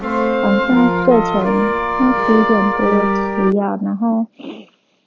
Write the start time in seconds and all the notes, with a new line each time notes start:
0.00 A3 C4 C5 F5
0.70 F3 F4 A#4
1.08 A4 D#5
1.42 A#3 A#4 D5
2.15 G#3
2.81 G3 G4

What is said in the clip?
晚上睡前那十一点多吃药，然后。